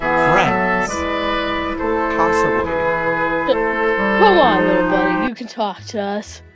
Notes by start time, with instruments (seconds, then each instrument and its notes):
0.00 bassoon E3, clarinet B3, oboe G#4, flute E5
0.44 bassoon F#3, oboe A4
0.86 bassoon G#3, clarinet E4, oboe B4, flute D5
1.78 bassoon A3, oboe A4, flute C5
2.64 bassoon E3, oboe G#4, flute B4
3.50 bassoon A3, oboe A4, flute C5
3.97 bassoon G3
4.40 bassoon F3, clarinet D#4
4.87 oboe G4